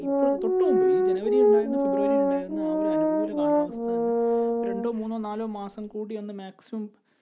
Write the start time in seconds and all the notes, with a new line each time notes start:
0.00 C#4
0.37 F#4
1.22 G#4
1.63 C#4
2.48 D#4
3.31 D4
3.68 A#3